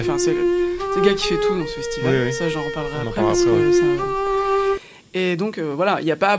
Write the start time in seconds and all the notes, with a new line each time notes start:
0.01 F4
0.78 G4
1.20 G#4
1.59 A#4
3.18 F4
3.98 G4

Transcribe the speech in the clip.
Enfin, c'est le, c'est le gars qui fait tout dans ce festival. Oui, oui. Ça, j'en reparlerai On après parce après, que ça. Et donc euh, voilà, il n'y a pas.